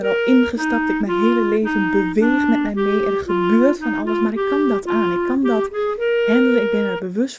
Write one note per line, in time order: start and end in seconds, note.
0.00 0.54 A#4
0.54 1.05 D#4
1.05 1.59 F4
1.61 2.15 D#4
2.18 2.72 D4
2.73 3.25 G4
3.25 3.78 F4
3.78 4.03 D#4
4.03 4.30 F4
4.33 4.83 G4
4.83 5.37 F4
5.42 5.69 G4
5.70 5.97 G#4
5.97 7.04 A#4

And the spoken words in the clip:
er al ingestapt. Ik mijn hele leven beweegt met mij mee. Er gebeurt van alles, maar ik kan dat aan. Ik kan dat handelen. Ik ben er bewust